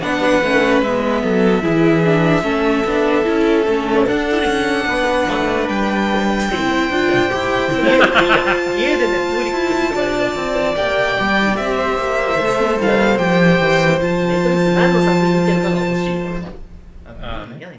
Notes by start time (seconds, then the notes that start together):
0.00 B3 D4 B4 F#5
0.42 A3 C#4
0.82 G#3 B3 E5
1.22 F#3 A4
1.62 E3 E4 G#4
2.04 D4
2.42 A3 C#4 A4
2.84 B3 D4
3.24 C#4 E4
3.66 A3 C#4
4.06 D4 F#5
4.44 C#4
4.85 B3 B4
5.28 A3
5.68 G3 G5
6.51 C4 E4 C5
6.90 D4 F4
7.29 E4 G4
7.69 C4 E4
8.11 F4 A5
9.52 E4
9.94 D4 D5
10.35 C4
10.75 A#3 G4 G5
11.20 G3
11.56 C4 E5
11.76 C5
11.98 A#3
12.38 A3 A4
12.79 G3 F5
13.18 F3 G4 G5
13.59 E3
13.99 F3 F4 A5